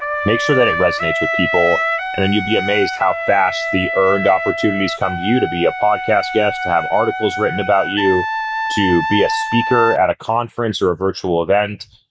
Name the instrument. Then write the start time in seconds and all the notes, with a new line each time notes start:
trumpet
0.00 D5
0.99 E5
1.99 F#5
2.99 E5
5.00 F#5
7.96 A5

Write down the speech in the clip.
make sure that it resonates with people. And then you'd be amazed how fast the earned opportunities come to you to be a podcast guest, to have articles written about you, to be a speaker at a conference or a virtual event.